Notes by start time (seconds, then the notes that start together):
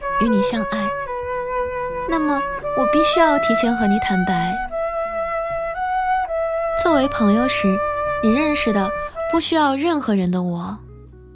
0.01 C#5
0.26 B4
0.54 C#5
1.06 B4
2.08 C#5
2.62 D5
3.12 E5
3.63 F#5
4.70 E5
5.74 F#5
6.27 E5
7.01 D5
9.14 E5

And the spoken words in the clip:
与你相爱，那么我必须要提前和你坦白。作为朋友时，你认识的不需要任何人的我，